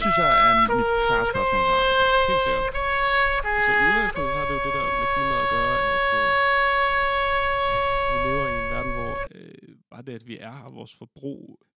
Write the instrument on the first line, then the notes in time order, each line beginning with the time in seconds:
oboe
0.00 E5
0.68 A#4
1.33 C5
2.73 C#5
3.44 G#4
4.14 C#5